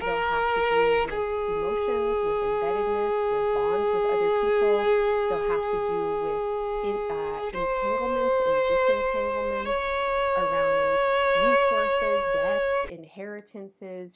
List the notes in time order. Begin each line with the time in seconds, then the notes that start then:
0.00 A#4
1.10 G#4
7.53 C5
9.65 C#5